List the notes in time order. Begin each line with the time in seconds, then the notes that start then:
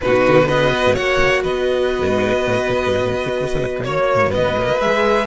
0.01 B2 D#4 F#4 B4
0.46 B3 F#4 B4 D#5
0.93 A#3 C#5 F#5
1.43 B3 B4 D#5
3.83 A#3 C#5
4.30 B3 B4 D#5
4.57 A#3
4.80 G#3 G#4 E5